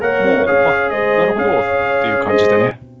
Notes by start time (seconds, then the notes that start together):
0.00 A#3 A#4 C#5 F#5
0.23 C4
0.45 C#4 G#4 F5
0.89 G#3 C5 D#5
1.37 C#4 C#5 F5
2.26 G#3 C5 D#5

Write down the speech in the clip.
も、あ、なるほどっていう感じでね。